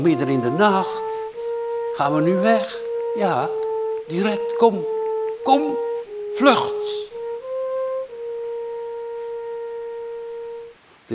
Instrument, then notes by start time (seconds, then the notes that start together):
horn
0.03 F4
0.66 A4
1.34 A#4
2.02 C5
2.70 A#4
3.37 A4
4.05 A#4
4.71 A4
5.37 A#4
6.06 G#4
7.10 A#4
7.40 C5
8.08 A#4